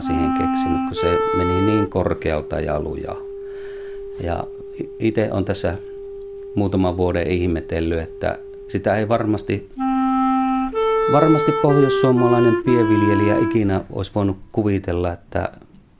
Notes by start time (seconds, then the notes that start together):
0.00 C4
0.93 A4
1.87 G4
9.75 C4
10.72 A4
11.66 G4
12.14 F4
12.64 E4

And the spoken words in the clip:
siihen keksinyt, kun se meni niin korkealta ja lujaa. Ja itse on tässä muutaman vuoden ihmetellyt, että sitä ei varmasti, varmasti pohjoissuomalainen pienviljelijä ikinä olisi voinut kuvitella, että